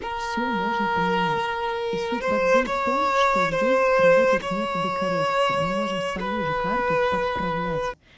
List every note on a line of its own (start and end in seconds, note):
0.02 2.20 A#4
2.20 2.64 C5
2.66 3.51 C#5
3.51 4.39 C5
4.41 6.18 C#5
6.20 7.94 B4